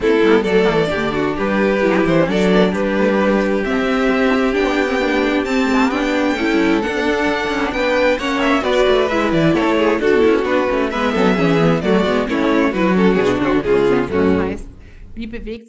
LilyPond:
<<
  \new Staff \with { instrumentName = "violin" } { \time 4/4 \tempo 4 = 132 a'4 d''2 b'4~ | b'8 c''8 d''4 b'2 | e''2 g''2 | a''4 g''2 fis''4~ |
fis''4 g''4 fis''8 e''8 d''4 | e''8 d''8 cis''4 a'4 b'4 | e''2 d''4 cis''4 | b'8 a'8 gis'8 fis'8 gis'4 fis'4 | }
  \new Staff \with { instrumentName = "violin" } { \time 4/4 e'4 a'4 g'8 fis'8 g'4~ | g'4 a'4 g'2~ | g'1~ | g'2 a'2~ |
a'4 b'4 cis''4 b'4~ | b'4 a'8 gis'8 fis'2 | b'8 a'8 gis'4 fis'4 e'4 | fis'2 f'4 cis'4 | }
  \new Staff \with { instrumentName = "viola" } { \time 4/4 c'8 b8 a4 d'2 | e'4 d'2. | c'2 d'8. c'16 d'4 | c'4 d'4 e'4 d'4~ |
d'2 cis'4 fis'4 | e'2 fis'8 e'8 d'8 cis'8 | b4 cis'8 b8 a8 b8 cis'4 | e'8 cis'8 d'4 gis8 b8 a4 | }
  \new Staff \with { instrumentName = "cello" } { \time 4/4 a8 g8 fis8 e8 d4 g4 | fis8 e8 fis4 g2 | c'2 b2 | c'4 b4 cis'4 d'4~ |
d'8 cis'8 b4 ais4 b8 a8 | gis8 e8 a4 d'8 cis'8 b8 a8 | gis8 fis8 e4 fis8 gis8 a4 | fis4 b,8 cis16 d16 cis4 fis,4 | }
>>